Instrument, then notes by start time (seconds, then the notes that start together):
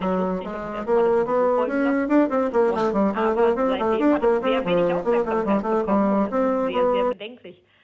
bassoon
0.00 F#3
0.43 G#3
0.86 A#3
1.25 B3
1.66 C#4
2.08 D4
2.29 C4
2.52 A#3
2.74 A3
2.92 G3
3.14 A3
3.35 A#3
3.55 C4
3.79 A3
3.98 D4
4.20 A#3
4.41 C4
4.64 F3
5.03 A#3
5.25 A3
5.45 G3
5.62 A3
5.87 G3
6.30 C4
6.72 B3